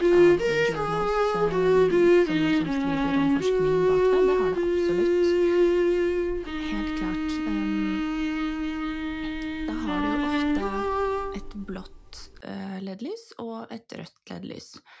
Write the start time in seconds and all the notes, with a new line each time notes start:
0.00 F4
0.39 A#4
0.74 G#4
1.51 F#4
1.90 F4
2.25 D#4
2.65 C#4
3.40 F#4
4.54 F4
6.46 D#4
9.87 D4
10.60 G4